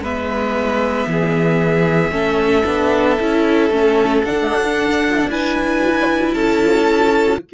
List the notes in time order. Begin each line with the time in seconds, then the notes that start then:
0.00 G#3 B3 B4 E5
1.06 E3 G#4
2.10 A3 C#4 A4
2.65 B3 D4
3.20 C#4 E4
3.69 A3 C#4
4.24 D4 F#5
5.29 E4 B4 G#5
6.34 C#4 A4 A5